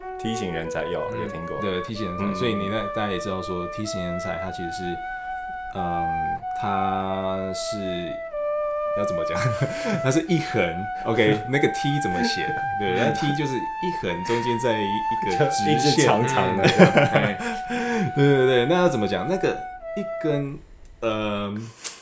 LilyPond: \new Staff \with { instrumentName = "flute" } { \time 4/4 \tempo 4 = 94 fis'4 b'4 cis''4 d''4~ | d''2 e''4 fis''4~ | fis''4 g''4 fis''4 e''4~ | e''4 d''2 e''4 |
fis''2 g''2~ | g''4 a''4 ais''4 a''4 | g''4 a''4 g''4 fis''4~ | fis''2. e''4 | }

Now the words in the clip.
梯形人才有有听过。对，梯形人才，嗯、所以你那大家也知道说梯形人才，他其实是嗯，它是。要怎么讲？它是一横，OK， 那个 T 怎么写？对，那 T 就是一横，中间在一个直线，长长的。对对对，那要怎么讲？那个一根，呃，